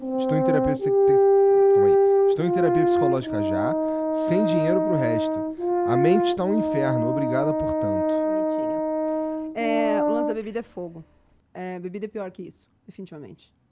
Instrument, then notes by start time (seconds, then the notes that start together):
horn
0.00 C4
0.79 G4
2.38 F4
3.21 D#4
5.57 F4
6.38 D#4
9.58 D4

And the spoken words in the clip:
Estou em terapia. Calma aí. Estou em terapia psicológica já, sem dinheiro pro resto. A mente está um inferno. Obrigada por tanto. Bonitinha. É, o lance da bebida é fogo. É, bebida é pior que isso, definitivamente.